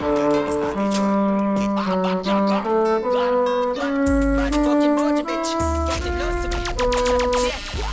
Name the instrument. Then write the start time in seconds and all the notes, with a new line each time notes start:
bassoon
0.00 D3
0.74 G3
1.85 F#3
2.24 G3
2.62 A3
3.01 B3
3.75 C#4
4.49 D4
5.24 E4
5.99 F4
6.76 B3